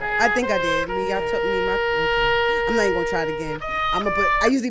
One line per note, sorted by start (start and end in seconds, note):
0.00 0.41 G#4
0.41 0.87 C5
0.88 3.58 A#4
3.60 4.05 D#5
4.05 4.50 D5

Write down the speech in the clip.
right. I think I did. Me, y'all took me my okay. I'm not even gonna try it again. I'm gonna put. I usually